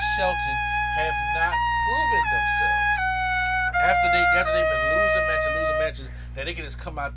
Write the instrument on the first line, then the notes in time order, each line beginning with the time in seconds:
trumpet
0.00 G#5
1.51 A#5
2.24 G#5
2.97 F#5
3.73 F5
4.44 D#5